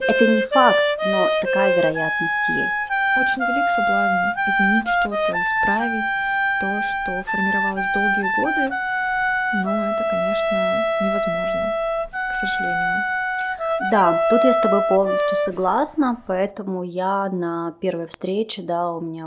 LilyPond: \new Staff \with { instrumentName = "clarinet" } { \time 4/4 \tempo 4 = 124 c''4 d''4 dis''4 c''4 | gis''2 g''4 f''4~ | f''4 g''4 f''8 dis''8 a''4 | g''2. a''4 |
g''4 a''8 g''8 fis''2 | e''1~ | e''4 fis''2. | e''8 fis''16 g''16 e''2 d''4 | }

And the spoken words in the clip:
Это не факт, но такая вероятность есть. Очень велик соблазн изменить что-то, исправить то, что формировалось долгие годы, но это, конечно, невозможно, к сожалению. Да, тут я с тобой полностью согласна, поэтому я на первой встрече, да, у меня